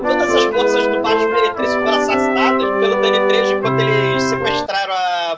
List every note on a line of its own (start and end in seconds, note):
0.00 0.26 B3
0.00 0.26 D4
0.00 0.52 F4
0.00 0.51 D5
0.26 0.54 A3
0.26 0.52 C4
0.51 1.05 G#3
0.51 1.07 B3
0.51 1.30 E4
0.51 1.03 B4
1.04 1.57 A3
1.04 1.30 A3
1.04 1.56 C5
1.30 1.55 F4
1.30 1.56 A4
1.55 2.09 B3
1.55 1.80 E4
1.55 4.66 G4
1.55 2.09 D5
1.84 2.35 D4
2.10 2.62 C4
2.10 2.61 E5
2.35 2.87 C4
2.61 3.64 G3
2.61 3.62 D5
2.88 3.62 B3
3.62 4.12 C3
3.62 4.40 E4
3.62 4.65 C5
4.12 4.38 C4
4.40 4.66 A#3
4.40 4.66 D4